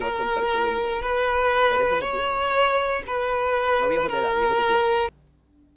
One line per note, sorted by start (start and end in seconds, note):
0.00 1.02 A#4
1.02 2.01 B4
2.01 3.02 C#5
3.06 4.08 B4
4.09 5.09 A#4